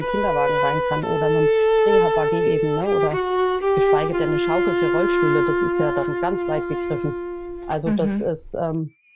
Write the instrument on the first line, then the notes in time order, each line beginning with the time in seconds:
violin
0.00 B4
1.02 A4
2.85 G4
3.12 F#4
3.61 G4
4.11 F4